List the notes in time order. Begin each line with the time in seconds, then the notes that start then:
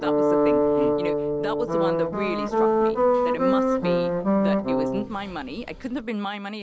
0.00 D3
1.66 E3
2.11 G#3
2.49 A3
2.94 B3
3.38 C4
3.81 F3
4.23 G3
4.62 C3